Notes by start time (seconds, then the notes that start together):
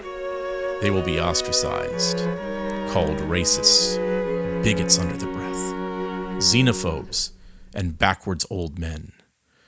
0.00 A#3 F#4 C#5
0.95 B3 D#5
1.44 B4
1.90 F3 G#4 C#5
2.35 G3 D#4 A#4
3.29 G#3 G#4 B4
3.79 F#3
4.23 F3 C#4
5.16 F#3 F#4 A#4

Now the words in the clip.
They will be ostracized, called racists bigots under the breath, xenophobes, and backwards old men.